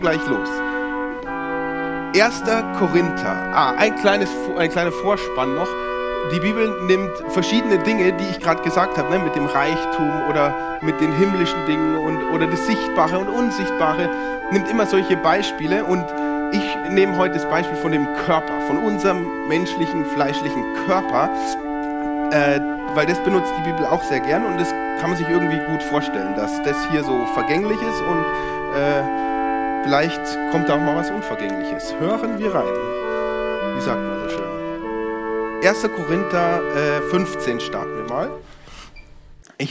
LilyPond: <<
  \new Staff \with { instrumentName = "flute" } { \time 4/4 \tempo 4 = 50 b'2 ais'4 b'4 | d''2 e''4 fis''4 | g''4 a''2 g''4~ | g''4 fis''2. |
a''4. g''8 fis''4 g''4~ | g''4 fis''4. g''8 a''4 | g''4 fis''4 e''4 d''4~ | d''4 cis''4 d''2 | }
  \new Staff \with { instrumentName = "oboe" } { \time 4/4 fis'4 g'4 fis'2 | b'2 a'4 b'4~ | b'4 e''4 a'4 b'4 | a'1~ |
a'2. b'4 | a'2 d''8 cis''8 d''4 | a'2. b'4~ | b'4 a'2. | }
  \new Staff \with { instrumentName = "clarinet" } { \time 4/4 d'4 cis'2 d'4 | fis'2 e'4 fis'4 | e'4 g'4 fis'8 e'8 d'4 | e'4 d'2. |
e'8 d'8 e'4 d'2 | e'4 d'8 cis'8 d'8 e'8 fis'4 | e'4 d'4. e'8 fis'4 | e'2 fis'2 | }
  \new Staff \with { instrumentName = "bassoon" } { \time 4/4 b4 e4 fis4 b,4 | b2 cis'4 dis'4 | e'4 cis'4 c'4 b4 | cis'4 d'4 d4 d'4 |
cis'2 d'4 b4 | cis'4 d'2 d4 | cis'4 d'4. cis'8 b8 a8 | g8 e8 a4 d2 | }
>>